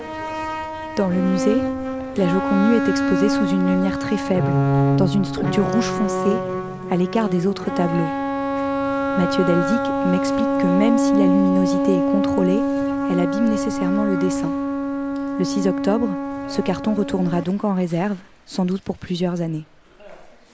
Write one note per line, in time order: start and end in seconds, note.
0.00 1.09 D#4
1.09 2.17 C4
2.17 4.35 C#4
4.36 5.45 C#3
5.45 7.63 F#3
7.64 17.43 C#4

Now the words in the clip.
Dans le musée, la Joconde nue est exposée sous une lumière très faible, dans une structure rouge foncé, à l'écart des autres tableaux. Mathieu Deldic m'explique que même si la luminosité est contrôlée, elle abîme nécessairement le dessin. Le 6 octobre, ce carton retournera donc en réserve, sans doute pour plusieurs années.